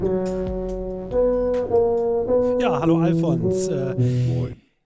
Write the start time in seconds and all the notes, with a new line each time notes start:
0.00 F#3
1.11 B3
1.70 A#3
2.27 B3
2.81 E3
3.42 F#3
3.96 B2